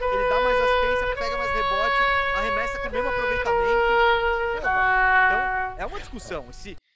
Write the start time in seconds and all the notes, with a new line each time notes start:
0.00 B4
1.15 C#5
2.92 B4
3.45 A#4
4.63 F#4